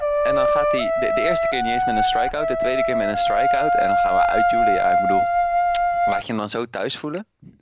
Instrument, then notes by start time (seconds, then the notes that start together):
flute
0.00 D5
0.78 E5
1.52 F#5
2.35 E5
3.12 F5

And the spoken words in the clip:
en dan gaat hij de, de eerste keer niet eens met een strikeout, de tweede keer met een strikeout. En dan gaan we uitjoelen. Ja, ik bedoel, laat je hem dan zo thuis voelen?